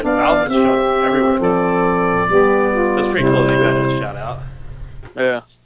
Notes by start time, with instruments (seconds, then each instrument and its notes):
0.00 tuba B3, saxophone D4 D5, oboe F5
0.48 tuba C4, saxophone C4 G4, oboe E5
1.38 tuba F3, saxophone A4, oboe D5
2.28 tuba G3, saxophone B3 G4
2.72 saxophone F4
3.15 tuba C3, saxophone G3 E4, oboe C5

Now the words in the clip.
Val's is showing up everywhere now. Mhm. So that's pretty cool That's that he got good. a shout out. Yeah.